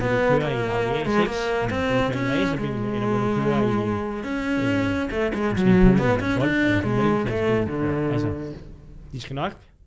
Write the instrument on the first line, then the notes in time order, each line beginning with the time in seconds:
cello
0.00 B3
0.41 A#3
1.05 G#3
1.26 A#3
1.70 C4
2.13 C#4
2.57 G#3
4.23 C#4
5.10 A3
5.34 G#3
5.56 F#3
5.98 B3
6.19 C#4
6.40 D4
6.83 G#3
7.29 A3
7.67 D3